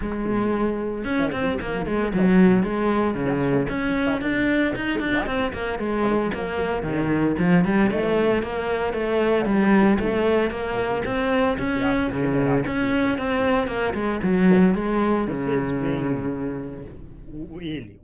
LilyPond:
\new Staff \with { instrumentName = "cello" } { \time 4/4 \tempo 4 = 114 gis2 cis'8 c'8 ais8 gis8 | fis4 gis4 cis4 cis'4 | d'4 dis'8 d'8 c'8 ais8 gis4 | ais4 dis4 f8 g8 a4 |
ais4 a4 g4 a4 | ais4 c'4 cis'4 cis4 | cis'4 c'4 ais8 gis8 fis4 | gis4 cis2. | }